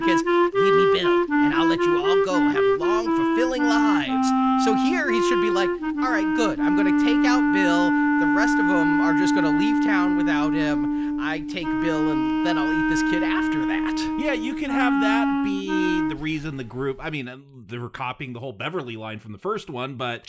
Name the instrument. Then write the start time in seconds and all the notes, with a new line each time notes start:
clarinet
0.00 E4
0.24 F4
0.52 G4
1.00 F4
1.27 D4
1.52 E4
1.76 F4
2.01 G4
2.29 D4
2.53 G4
2.79 F4
3.02 E4
3.55 D4
4.04 C4
5.03 F4
5.78 D#4
5.94 D4
6.04 D#4
6.53 D4
11.60 D#4
14.63 C#4
15.64 D#4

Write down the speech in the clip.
kids, Leave me, Bill, and I'll let you all go have long, fulfilling lives. So here he should be like, all right, good. I'm going to take out Bill. The rest of them are just going to leave town without him. I take Bill and then I'll eat this kid after that. Yeah, you could have that be the reason the group. I mean, uh, they were copying the whole Beverly line from the first one, but